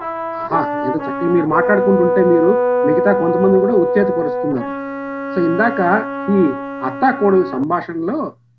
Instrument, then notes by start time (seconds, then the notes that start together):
trombone
0.00 E4
0.52 D4
0.98 C#4
1.51 B3
4.56 C#4